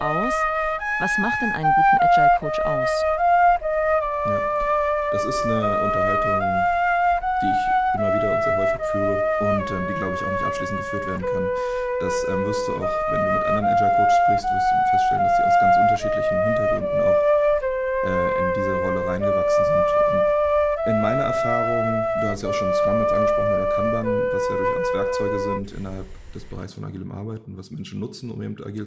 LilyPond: \new Staff \with { instrumentName = "flute" } { \time 4/4 \tempo 4 = 75 dis''4 gis''4 g''8 f''8 dis''4 | f''8 dis''8 d''2 dis''4 | f''4 fis''4 e''4 dis''4 | cis''2 b'2 |
dis''4 f''4 fis''4 f''4 | dis''4 d''4 c''2 | d''2 e''2 | d''2 b'2 | }